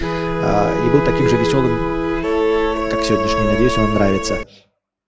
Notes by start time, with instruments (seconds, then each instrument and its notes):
0.00 cello E3, viola E4, violin G#4 B4
2.22 cello A3, violin A4 C#5
2.76 violin C#5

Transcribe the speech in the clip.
А, И был таким же веселым, как сегодняшний. Надеюсь, вам нравится.